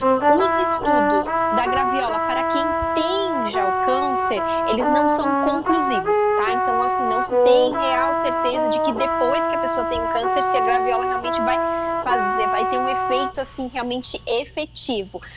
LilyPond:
\new Staff \with { instrumentName = "trombone" } { \time 4/4 \tempo 4 = 144 c'8 d'8 e'4 d'4 e'4 | fis'4 e'2.~ | e'8 fis'2 e'4 d'8~ | d'8 cis'4 fis'4 gis'4 fis'8~ |
fis'4. b4 e'4.~ | e'8 dis'4 e'2~ e'8~ | e'8 fis'2~ fis'8 e'4~ | e'4 fis'2. | }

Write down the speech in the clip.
os estudos da graviola para quem tem já o câncer, eles não são conclusivos, tá? Então, assim, não se tem real certeza de que depois que a pessoa tem o câncer, se a graviola realmente vai fazer, vai ter um efeito assim realmente efetivo.